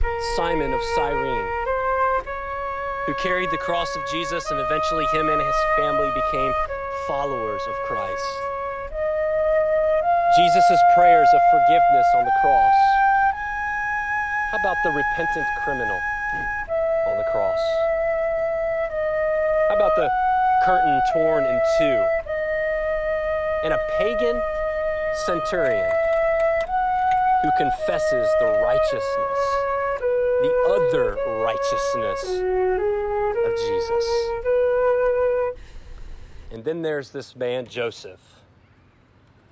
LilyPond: \new Staff \with { instrumentName = "flute" } { \time 4/4 \tempo 4 = 54 ais'4. c''8 cis''2 | dis''2 cis''2 | dis''4 f''2 g''4 | gis''2. e''4~ |
e''4 dis''4 fis''4 e''4 | dis''2. e''4 | fis''4 dis''4 cis''4 b'4 | cis''4 fis'8 gis'8 ais'4 b'4 | }